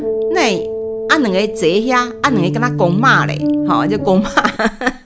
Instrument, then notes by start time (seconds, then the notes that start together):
tuba
0.00 A3
2.26 D3
3.39 D4
3.98 C#4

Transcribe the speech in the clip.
那阿两个坐下，阿两个跟他公骂嘞，好就公骂，